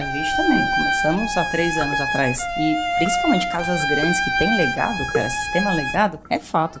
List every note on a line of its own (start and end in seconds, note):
0.00 1.17 G5
1.17 2.37 G#5
2.38 3.58 F5
3.58 4.77 G5
4.77 5.97 G#5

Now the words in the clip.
A gente também começamos há três anos atrás e principalmente casas grandes que têm legado, cara, sistema legado, é fato.